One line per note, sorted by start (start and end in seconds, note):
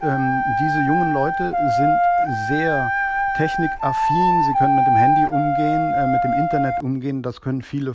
0.00 1.52 G5
1.52 2.24 F5
2.24 3.76 G5
3.79 4.53 A5
4.53 5.29 G5
5.30 6.80 F5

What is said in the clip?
Ähm, diese jungen Leute sind sehr technikaffin, sie können mit dem Handy umgehen, äh, mit dem Internet umgehen, das können viele